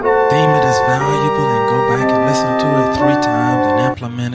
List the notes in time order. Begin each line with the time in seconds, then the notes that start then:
0.00 A3 F#4 C5 A5
0.99 G3 G4 A#4 A#5
1.98 C4 D#5 A5
2.96 D4 F#4 D5
3.49 C5